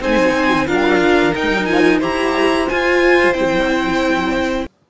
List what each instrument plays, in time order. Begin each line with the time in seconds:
0.00 cello C4, viola D#4, violin C5 G#5
0.66 cello D4, viola F4, violin A#4 F5
1.34 viola D#4, cello D#4, violin G5
1.65 viola F4, violin G#5
1.98 cello E4, viola G4, violin C5 A#5
2.67 viola F4, cello F4, violin G#5
3.33 cello C4, viola E4, violin G5